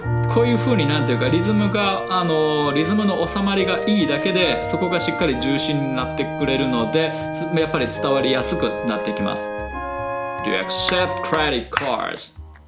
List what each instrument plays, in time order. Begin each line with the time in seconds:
0.00 tuba A#2, trombone D4, horn F4, trumpet A#4
1.77 tuba A#3, trombone F4, horn A#4, trumpet D5
2.63 tuba G#3
3.53 tuba G3, trombone A#3, trumpet D#5
3.99 tuba D#3, trombone D#4
4.41 tuba A#3, trumpet F5
4.87 trombone D4
5.30 tuba D#3, trombone D#4, trumpet G5
7.93 tuba G#3, horn C5, trumpet G#5
9.72 tuba C#4, trombone F4, horn C#5
10.60 tuba F#3, trombone F#4, trumpet A#5
11.06 trombone F4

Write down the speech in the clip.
こういう風になんていうかリズムがあのリズムの収まりがいいだけでそこがしっかり重心になってくれるのでやっぱり伝わりやすくなってきます Do you accept credit cards?